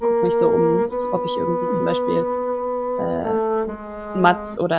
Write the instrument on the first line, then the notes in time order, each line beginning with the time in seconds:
bassoon
0.00 A#3
0.89 B3
3.23 A3
3.65 G#3